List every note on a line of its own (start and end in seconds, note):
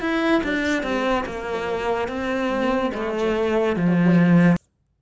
0.00 0.42 E4
0.43 0.83 D4
0.83 1.24 C4
1.25 2.08 A#3
2.08 2.91 C4
2.94 3.76 A3
3.76 4.56 F3